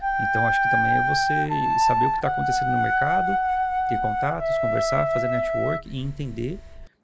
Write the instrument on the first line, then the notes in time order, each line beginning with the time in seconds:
flute
0.00 G5
1.49 A5
2.20 F#5
4.37 E5